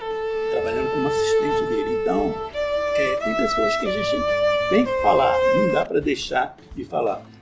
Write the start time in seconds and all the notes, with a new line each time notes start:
0.00 A4
2.53 D5
3.19 E5
3.85 D5
4.85 C5